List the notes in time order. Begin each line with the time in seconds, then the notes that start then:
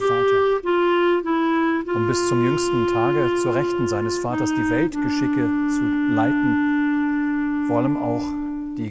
0.00 G4
0.63 F4
1.22 E4
1.85 F4
4.29 D#4
4.90 D4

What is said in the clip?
Vater um bis zum jüngsten Tage zur Rechten seines Vaters die Weltgeschicke zu leiten, vor allem auch die